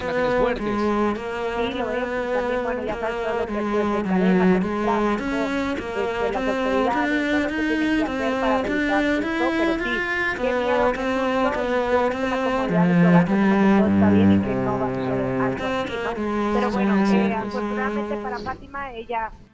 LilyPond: \new Staff \with { instrumentName = "cello" } { \time 4/4 \tempo 4 = 104 b4 gis4 ais4 b4~ | b4 ais4 gis4 fis4 | gis4 cis'4 ais4 c'4 | d'4 dis'4 c'4 d'4 |
e'4 f'4 b4 c'4 | b4 c'4 f4 g4 | g,4 c2 c'8 ais8 | gis4 g4 gis2 | }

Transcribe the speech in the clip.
imágenes fuertes. Sí lo es y también bueno ya sabes todo lo que esto desencadena con el tráfico este las autoridades todo lo que tienen que hacer para revisar esto pero sí qué miedo qué susto y tú estás en la comodidad de tu hogar pensando que todo está bien y que no va a suceder algo así no pero bueno eh, afortunadamente para Fátima ella